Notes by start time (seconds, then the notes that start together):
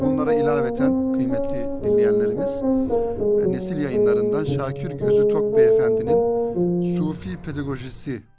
0.00 C4
0.26 A#3
0.77 C4
1.28 C#4
1.82 G#3
2.36 C#4
2.61 C4
2.89 A#3
3.18 G#3
3.42 F#3
3.91 G#3
4.47 C#3
5.00 G#3
5.52 A3
6.06 A#3
6.54 F3